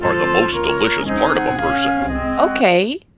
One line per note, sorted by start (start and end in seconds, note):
0.00 0.53 F3
0.00 1.04 F4
0.00 0.54 A4
0.00 0.50 C5
0.50 1.06 A#3
0.50 1.06 A#4
0.50 1.03 C#5
1.04 1.59 C4
1.04 1.57 D#4
1.04 2.37 G#4
1.04 1.31 D#5
1.34 1.58 F#5
1.57 2.09 C#4
1.57 2.08 C#4
1.57 2.08 F5
2.08 2.61 G#3
2.08 2.61 C4
2.08 2.60 D#5
2.39 2.61 F#4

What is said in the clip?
are the most delicious part of a person. Okay,